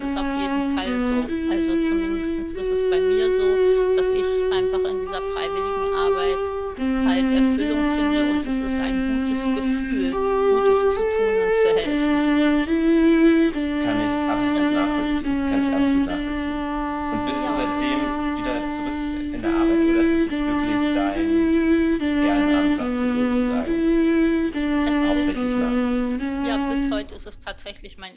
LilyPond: \new Staff \with { instrumentName = "viola" } { \time 4/4 \tempo 4 = 71 cis'4 b8 e'4. fis'4~ | fis'2 g'2 | c'4 d'4 c'2 | g'4 a'4 d'4 e'4 |
d'2 cis'4 d'4~ | d'2. e'4 | d'4 e'4 d'4 b4 | e'4 d'4 b4 cis'4 | }